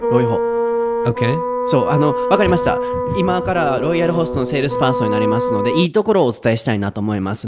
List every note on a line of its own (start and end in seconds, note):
0.00 1.13 A#3
1.13 3.48 B3
3.51 4.68 B2
4.68 5.86 B3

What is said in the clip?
ロイホ。Okay. そう、あの、わかりました。今からロイヤルホストのセールスパーソンになりますので、いいところをお伝えしたいなと思います。